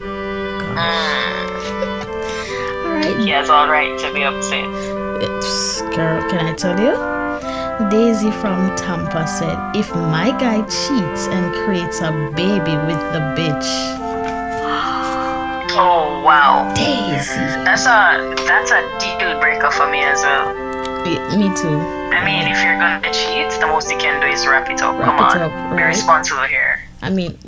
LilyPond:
<<
  \new Staff \with { instrumentName = "flute" } { \time 4/4 \tempo 4 = 73 d''1 | e''4 d''2 c''4 | d''4 e''4 d''2 | c''2. d''4 |
e''4 f''4 g''4 a''4 | g''8 f''8 e''2 f''4 | g''4 a''2 g''4 | fis''4 g''2 a''4 | }
  \new Staff \with { instrumentName = "oboe" } { \time 4/4 b'4 c''4 b'8 c''8 d''4~ | d''8 c''4. b'4 a'4 | g'8 f'8 e'4 a'4 g'8 f'8 | e'4 a'2 g'4~ |
g'4 a'4 c''2 | b'4 g'4 c''2 | d''4 e''4 d''8 c''8 b'4 | c''4 d''4 c''2 | }
  \new Staff \with { instrumentName = "clarinet" } { \time 4/4 g'4 a'2 g'4~ | g'2. e'4 | d'4 c'2 b4 | c'4 f'4. e'8 d'4 |
c'4.~ c'16 d'16 e'4 f'8 e'8 | d'4 c'4 g'4 a'4 | g'2 fis'4 d'4 | a'4 g'8 f'8 e'4 c'4 | }
  \new Staff \with { instrumentName = "bassoon" } { \time 4/4 g4. fis8 g8 a8 b8 g8 | c'4 g2 a4 | b4 c'4 f4 g4 | a8 g8 f8 g8 a4 b4 |
c'4 a4 c'4 f4 | g4 c4 c'8 b8 a4 | b4 c'4 d'4 g4 | a4 b4 c'4 f4 | }
>>